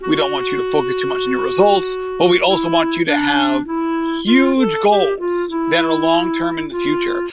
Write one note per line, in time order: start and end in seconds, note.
0.00 2.45 F#4
2.45 3.04 E4
3.04 3.65 D4
3.65 4.24 E4
4.24 4.54 F4
4.56 4.87 A4
4.89 5.18 G4
5.18 5.48 F4
5.48 6.69 E4
6.69 7.30 F4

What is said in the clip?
We don't want you to focus too much on your results but we also want you to have huge goals that are long term in the future.